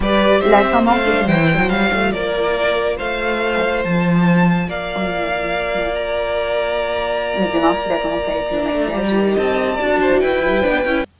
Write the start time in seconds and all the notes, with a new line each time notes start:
0.00 G3 G4 B4 D5
0.40 C4 C5 E5
0.85 A3 C4 F5
1.05 D4
1.27 E3 E4 G5
1.58 F#3
1.69 G3 F4 F5
1.92 A3
2.11 A#3 A#4 D5
2.96 A3 C5 F5
3.84 F3 A5
4.67 A#3 D5 F5
5.95 A#5
8.51 D4
8.72 A3
8.91 G3 G4
9.33 C4 D#5 A5
9.75 D4 F#4 D5
10.00 C5
10.20 E4 B4 G5
10.42 E4
10.62 B3 D4
10.85 C#4 E4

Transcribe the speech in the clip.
la tendance est au naturel, euh, à enfin, au minimalisme. Mais demain, si la tendance a été au maquillage et euh, au talon aiguille,